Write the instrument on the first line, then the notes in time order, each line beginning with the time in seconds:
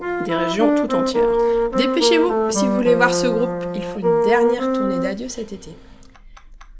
bassoon
0.00 F4
0.28 E4
0.58 D4
0.88 C4
1.13 A#3
1.71 C4
1.99 A#3
2.27 A3
2.53 G3
2.83 F3
4.02 A#3
4.57 C4